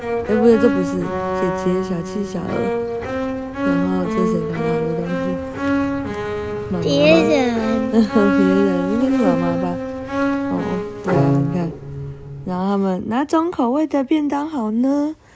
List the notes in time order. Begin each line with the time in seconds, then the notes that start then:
0.00 A#3
0.26 B3
0.50 C#4
1.02 F#3
2.52 A#3
3.04 C4
3.54 C#4
4.04 A3
4.55 A#3
5.04 C4
5.56 C#4
6.04 G#3
7.06 A#3
7.60 C4
8.07 C#4
9.08 C4
10.07 C#4
10.57 G#3
11.12 C#3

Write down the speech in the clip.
哎，不对，这不是姐姐，小七小二，然后这是谁拿了好多东西？妈妈？别人，别人应该是妈妈吧？哦，对啊，你看，然后他们哪种口味的便当好呢？